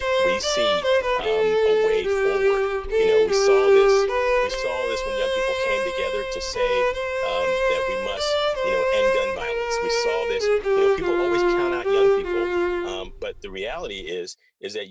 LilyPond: \new Staff \with { instrumentName = "violin" } { \time 4/4 \tempo 4 = 147 c''4 d''4 c''8 b'8 a'4~ | a'4 g'2 a'4 | g'2 b'4 c''4~ | c''1 |
b'4 c''2. | d''4 c''2 ais'4~ | ais'4. gis'8 g'4 f'4~ | f'4 g'4 f'2 | }